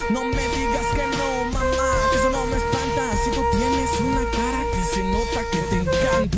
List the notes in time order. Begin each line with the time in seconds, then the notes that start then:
0.00 A#4
1.59 C5
2.34 A#4
5.85 C5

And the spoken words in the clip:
No me digas que no, mamá, que eso no me espanta. Si tú tienes una cara que se nota que te encanta.